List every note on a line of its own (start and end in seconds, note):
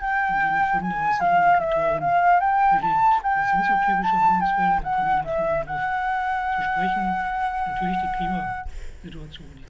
0.00 0.81 G5
0.81 1.20 G#5
1.20 1.59 F5
1.59 1.99 E5
2.00 2.40 F5
2.40 2.80 G5
2.81 3.21 A5
3.22 4.03 G5
4.03 4.40 A5
4.40 4.80 G5
4.83 5.23 F#5
5.24 5.64 E5
5.66 8.68 F#5